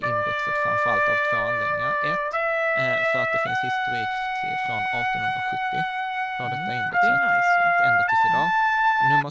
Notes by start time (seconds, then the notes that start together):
0.02 D5
2.32 E5
3.46 F#5
6.92 F5
8.08 A5